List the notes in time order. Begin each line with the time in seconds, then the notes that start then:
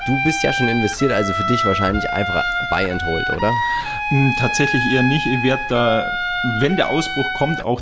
0.00 G5
0.98 E5
1.93 F5
2.89 F#5
3.38 A#5
3.84 G#5
5.73 F5
6.68 F#5